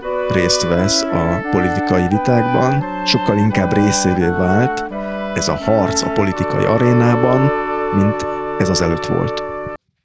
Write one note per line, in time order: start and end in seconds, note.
0.00 0.70 B3
0.00 0.71 F#4
0.00 1.06 B4
0.00 0.71 D5
0.71 1.42 C#4
0.71 1.41 E4
0.71 1.41 E5
1.07 2.12 A4
1.41 5.58 D4
1.41 2.11 D4
1.41 2.09 F#5
2.09 2.77 B3
2.09 2.81 B4
2.09 2.79 G5
2.77 3.47 F#3
2.77 3.49 C5
2.77 3.49 A5
3.49 4.19 G3
3.49 4.18 B4
3.49 4.19 G5
4.19 4.89 A3
4.19 4.89 F#4
4.19 4.89 F#5
4.89 5.59 G3
4.89 5.60 B4
4.89 6.30 E5
5.58 6.30 A3
5.58 6.27 C#4
5.58 9.76 A4
6.30 9.76 D3
6.30 9.76 F#4
6.30 9.76 D5